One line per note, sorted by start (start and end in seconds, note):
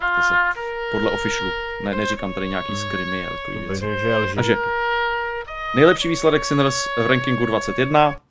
0.00 0.55 F4
0.55 1.91 A#4
1.91 2.16 C5
2.16 3.80 C#5
3.81 4.35 C5
4.35 5.44 A#4
5.46 6.00 D#5
6.00 8.18 C#5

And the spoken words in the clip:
zase. Podle officialu. Ne, neříkám tady nějaký Hmm. skrimy a bych věci. že lživý. Takže nejlepší výsledek Sinners v rankingu 21.